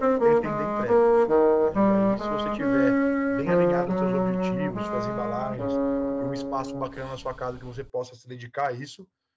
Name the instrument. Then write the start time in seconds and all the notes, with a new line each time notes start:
bassoon
0.00 C4
0.19 A#3
0.43 G#3
0.87 A#3
1.27 D#3
1.74 G3
2.18 G#3
2.57 C#4
3.45 F3
3.87 F#3
4.74 G#3
5.57 C#3